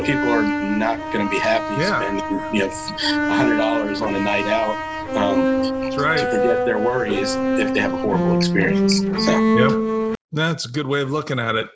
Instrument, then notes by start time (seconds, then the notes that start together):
double bass
0.00 D4
0.98 D#4
3.01 D4
4.05 D#4
5.06 C4
6.08 B3
7.14 C4
8.12 F3
8.64 G3
9.15 A3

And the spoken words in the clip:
People are not going to be happy yeah. spending you know a hundred dollars on a night out um, That's right. to forget their worries if they have a horrible experience. So, yep, that's a good way of looking at it.